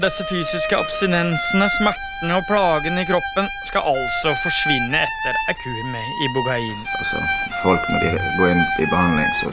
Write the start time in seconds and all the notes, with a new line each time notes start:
0.00 D#5
1.30 F5
1.94 G5
3.94 F5
4.24 G5
4.90 A5
5.56 A#5
6.84 G5
7.50 F5
8.16 G5
8.81 G#5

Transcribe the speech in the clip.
disse fysiske abstinensene, smertene og plagene i kroppen skal altså forsvinne etter ei kur med ibogain. Altså, folk når de går inn i behandling, så